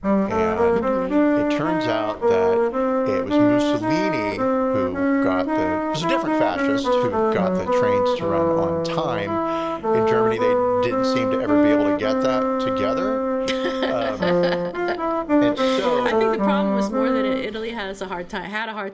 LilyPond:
\new Staff \with { instrumentName = "bassoon" } { \time 4/4 \tempo 4 = 110 g8 a8 ais8 c'8 d'4 dis'4 | ais4 c'4 d'4 dis'4 | c'4 cis'4 dis'4 e'8 dis'8 | cis'8 b8 a8 fis8 b4 e4~ |
e4 e'4 a4 b4 | c'4 d'4 c'2~ | c'2 f4 f'8 e'8 | d'8 c'8 b8 a8 g4 c'4 | }